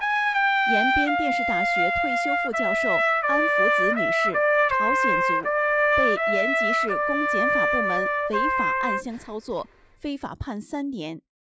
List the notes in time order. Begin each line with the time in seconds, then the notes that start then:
0.00 G#5
0.34 G5
1.06 F5
2.52 E5
3.22 D5
3.95 E5
4.33 D5
4.69 C5
5.44 D5
6.16 E5
6.88 D5
8.32 C5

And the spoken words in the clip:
延边电视大学退休副教授安福子女士，朝鲜族，被延吉市公检法部门违法暗箱操作，非法判三年，